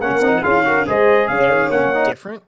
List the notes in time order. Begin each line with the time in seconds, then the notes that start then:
0.00 A#3 C#4 A#4 F#5
0.20 C4 D#4
0.42 C#4 F4 G#4 F5
0.64 F#4 A#4
0.86 G#3 G#4 C5 D#5
1.27 C#4 C#5 F5
1.70 A#3 C#4 F#5
1.94 D#4